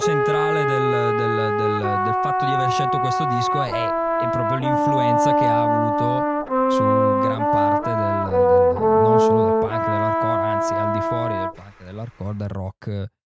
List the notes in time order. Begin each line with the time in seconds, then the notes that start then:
0.00 G#4
1.83 F#4
3.70 E4
4.61 D4
6.46 C4
7.37 D4
7.81 E4
8.29 B3
8.78 A3
9.69 E4